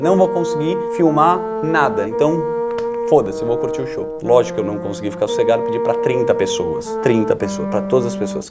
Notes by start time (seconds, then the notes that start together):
0.00 A#3
1.03 A3
2.09 A#3
3.17 D#3
4.22 F3
5.25 A#3
6.83 A3
7.39 G3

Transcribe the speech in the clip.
Não vou conseguir filmar nada. Então, foda-se, eu vou curtir o show. Lógico que eu não consegui ficar sossegado, pedi pra 30 pessoas. 30 pessoas, pra todas as pessoas.